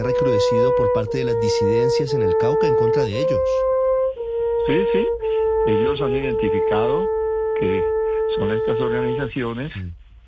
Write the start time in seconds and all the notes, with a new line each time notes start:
0.00 B4
1.06 A#4
2.07 A4
3.11 C5
4.16 A#4
5.19 A4
5.96 G#4
6.21 A4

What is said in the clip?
ha recrudecido por parte de las disidencias en el Cauca, en contra de ellos. Sí, sí, ellos han identificado que son estas organizaciones mm.